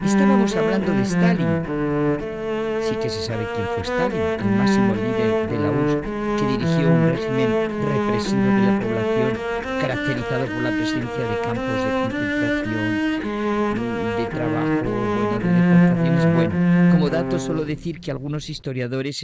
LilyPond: \new Staff \with { instrumentName = "cello" } { \time 4/4 \tempo 4 = 109 g4 a8 g8 f8 e8 d4 | a2 ais4 b8 a8 | g4 a4 d4 gis4 | e4 a4 gis4 g4 |
a4 ais8 c'8 d'8 ais8 dis'4 | ais4 c'4 d'4 dis'4 | gis4 ais4 dis4 gis4 | f4 e4 f4 c4 | }